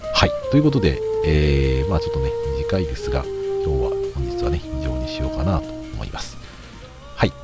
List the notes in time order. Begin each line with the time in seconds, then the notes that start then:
0.00 D#5
0.23 D5
0.42 C5
0.67 A#4
0.92 A4
1.38 A#4
2.97 G#4
3.21 G4
4.17 F4
4.60 D#4